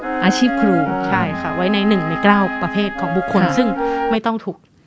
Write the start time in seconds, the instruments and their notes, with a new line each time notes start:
0.00 bassoon C4, clarinet D#4, oboe G#4, flute F#5
0.41 clarinet C#4, bassoon C#4, flute F5
0.85 bassoon F#3, oboe A#4, flute F#5
1.25 bassoon G#3, clarinet C4, oboe G#4, flute D#5
2.94 bassoon C#4, clarinet C#4, flute F5
3.38 bassoon C4
3.74 bassoon A#3, oboe A#4, flute G5